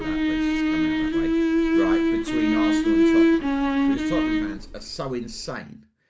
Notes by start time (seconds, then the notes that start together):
0.00 D#4
1.11 E4
2.27 D#4
2.83 E4
3.41 C#4
3.96 D#4